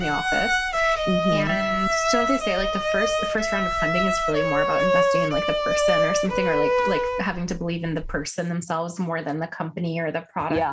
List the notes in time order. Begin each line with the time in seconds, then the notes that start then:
0.00 F#5
0.73 E5
0.95 D#5
1.46 E5
2.40 D#5
3.37 E5
4.33 C#5
5.30 D5
6.29 B4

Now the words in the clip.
the office. Mm-hmm. And don't they say like the first the first round of funding is really more about investing in like the person or something or like like having to believe in the person themselves more than the company or the product yeah.